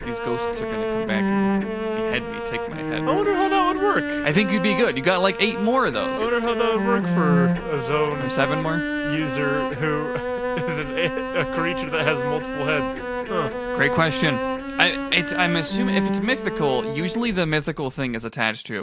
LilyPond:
\new Staff \with { instrumentName = "cello" } { \time 4/4 \tempo 4 = 111 ais4 a4 g4 a4 | ais4 dis4 dis'4 d'4 | c'4 ais2 c'8 ais8 | a8 g8 f4 ais4 c'4 |
d'4 c'4 b2 | c'2 b4 c'4 | b8 a8 b4 c'4 cis'4 | d'4 g4 a2 | }